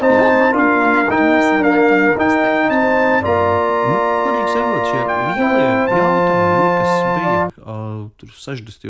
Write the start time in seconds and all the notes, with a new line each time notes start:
0.00 C4 D#4 C5 A5
0.51 D4 F4 A#4 F5
1.09 D#4 G5
1.58 A#3 D4 F5
2.16 D#4 G5
2.69 C4 C5 A5
3.21 A#3 F4 D5 A#5
5.07 G5
5.36 C4 E4 C5
5.86 F3 F4 A5
7.22 D5